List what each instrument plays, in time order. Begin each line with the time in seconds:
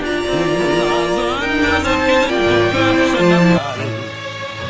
0.00 cello D4, viola F4, violin D5 A#5
0.26 cello C4
0.49 cello A#3
1.38 viola D#4, cello D#4, violin A#4 G5
1.60 cello D4
1.82 cello C4, violin C5 A5
2.26 cello A#3, viola F4, violin D5 G5
2.72 cello C4, viola E4, violin C5
3.17 cello F3, viola F4, violin A5
3.39 viola E4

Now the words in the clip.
Nada, nada queda en tu casa natal.